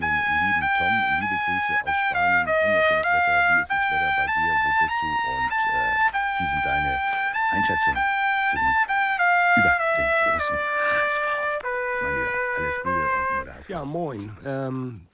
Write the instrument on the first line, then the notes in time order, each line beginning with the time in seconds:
trumpet
0.00 G#5
0.61 G5
1.21 G#5
1.85 G5
2.14 F5
2.46 D#5
3.03 F5
3.69 G5
4.27 A5
4.88 A#5
5.50 A5
6.13 G5
7.33 A5
7.95 G5
8.55 A5
8.88 G5
9.18 F5
9.79 E5
10.39 D5
11.63 B4
12.85 C5